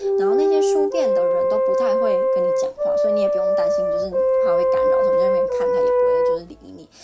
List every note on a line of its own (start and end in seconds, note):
0.00 0.90 G4
0.90 2.72 C5
2.77 4.12 D5
4.12 5.48 C5
5.48 6.39 B4